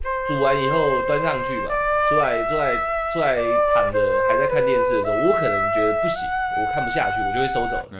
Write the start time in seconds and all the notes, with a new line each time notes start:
0.04 C5
1.68 D5
2.23 E5
3.35 D5
3.93 C5
4.49 B4
5.04 E5
6.15 F#5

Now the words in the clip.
煮完以后端上去嘛，出来出来出来躺着还在看电视的时候，我可能觉得不行，我看不下去，我就会收走了。